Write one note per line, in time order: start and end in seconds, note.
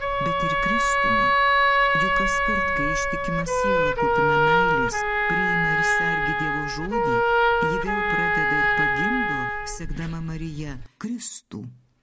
0.00 3.44 C#5
3.46 3.95 B4
3.96 4.91 A#4
4.91 6.88 G#4
6.91 7.86 A#4
7.86 9.82 G#4